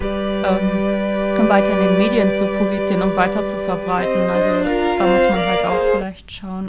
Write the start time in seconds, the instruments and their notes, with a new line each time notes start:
0.00 cello G3, viola G4, violin B4 D5
3.97 cello C4, violin C5 D#5
4.33 cello D4
4.63 viola F4, violin A#4 F5
4.97 cello C4, violin C5
5.32 cello A#3, viola A#4, violin D5
5.67 viola G#4, violin C5